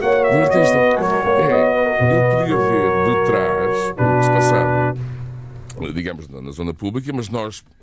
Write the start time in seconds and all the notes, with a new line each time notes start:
0.00 A#3 F#4 C#5 F#5
0.23 E5
0.49 B3 D#5
0.75 B4
0.98 F#3 A#4 C#5
1.24 A#3 C#5
1.48 B3 D#5
1.75 B4
1.85 A#4
1.99 B2 B4
2.47 F#3 A#4 C#5
3.96 B2 D4 F#4 B4